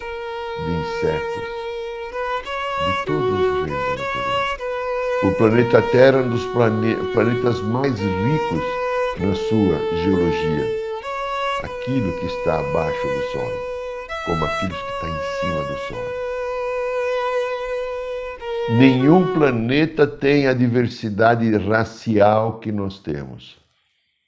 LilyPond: \new Staff \with { instrumentName = "violin" } { \time 4/4 \tempo 4 = 98 ais'2.~ ais'8 b'8 | cis''4 fis'4 b'8 cis''4 b'8~ | b'4 ais'4 fis'2~ | fis'4 ais'4 b'4 a'4~ |
a'2 cis''4 b'4~ | b'2. e''4 | cis''2 b'2~ | b'2 ais'4 fis'4 | }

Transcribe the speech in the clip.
de insetos, de todos os reinos da natureza. O planeta Terra é um dos plane planetas mais ricos na sua geologia. Aquilo que está abaixo do solo, como aquilo que está em cima do solo. Nenhum planeta tem a diversidade racial que nós temos.